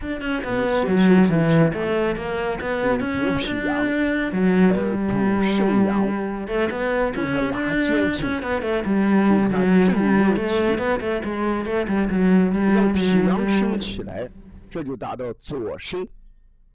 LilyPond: \new Staff \with { instrumentName = "cello" } { \time 4/4 \tempo 4 = 139 d'8 cis'8 b4 fis4 e4 | a4 ais4 b4 cis'4 | d'2 fis4 g4~ | g2. a8 b8~ |
b8 cis'4 d'4. cis'8 b8 | a8 g4. fis4 g4 | a4 b8 a8 gis4 a8 g8 | fis4 g4 fis4 g4 | }